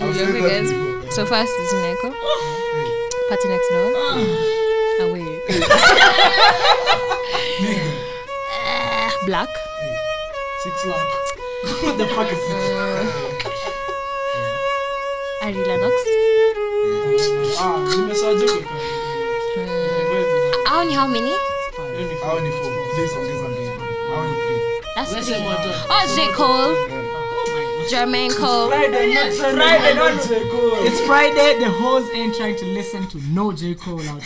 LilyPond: \new Staff \with { instrumentName = "violin" } { \time 4/4 \tempo 4 = 58 fis'4 b'4 ais'4 b'4 | a'4 b'2. | cis''4 dis''4 cis''4 b'4~ | b'4 cis''2 b'8 a'8 |
gis'4 fis'8 gis'8 ais'4 b'4 | cis''4 b'2 ais'4 | dis''4 cis''8 b'8 ais'4 gis'4~ | gis'4 ais'2. | }